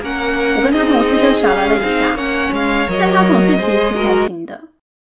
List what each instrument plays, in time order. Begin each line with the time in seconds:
0.00 cello A#3, viola C#4, violin A#4 F#5
0.71 cello C4, viola D#4, violin G#4 D#5
1.41 cello C#4, viola C#4, violin F5
1.81 cello C4, viola D#4
2.13 cello A#3, viola C#4, violin C#5 F#5
2.51 cello G#3, violin F5
2.87 cello F#3, viola A#4, violin D#5
3.57 cello G#3, viola G#4, violin C5
3.94 viola F#4, violin A#4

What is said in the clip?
我跟他同事就小聊了一下，但他同事其实是开心的，